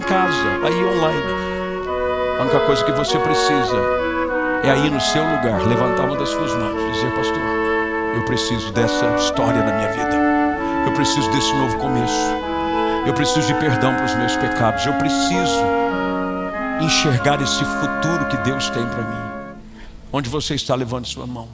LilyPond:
<<
  \new Staff \with { instrumentName = "flute" } { \time 4/4 \tempo 4 = 98 cis''2. dis''4 | e''4 fis''4 dis''8 cis''8 b'4 | e''4 d''2 cis''4~ | cis''2~ cis''16 d''4 e''8.~ |
e''16 fis''4 a''2 fis''8.~ | fis''16 gis''4 fis''2~ fis''8. | f''2 dis''2 | cis''1 | }
  \new Staff \with { instrumentName = "oboe" } { \time 4/4 gis'4 ais'2 b'4~ | b'4 cis''4 b'4 fis'4 | gis'4 a'4 b'4 a'4~ | a'2~ a'16 fis'4 a'8.~ |
a'2~ a'16 cis''4 b'8.~ | b'2 a'16 gis'4.~ gis'16~ | gis'4 ais'2 gis'8 fis'8 | f'1 | }
  \new Staff \with { instrumentName = "clarinet" } { \time 4/4 f'2 fis'2 | gis'4 fis'4. e'8 dis'8 cis'8 | b4 fis'4 e'2~ | e'2~ e'16 d'4 cis'8.~ |
cis'16 d'4 e'2 dis'8.~ | dis'16 e'4. dis'2~ dis'16 | cis'2. c'4 | gis1 | }
  \new Staff \with { instrumentName = "bassoon" } { \time 4/4 cis'4 ais4 fis4 b4 | ais8 gis8 ais4 b4. a8 | gis4 fis4 gis4 a4~ | a2~ a16 b4 cis'8.~ |
cis'16 d'4 cis'4 a4.~ a16~ | a16 gis8 a8 b4 c'4.~ c'16 | cis'4 ais4 fis4 gis4 | cis1 | }
>>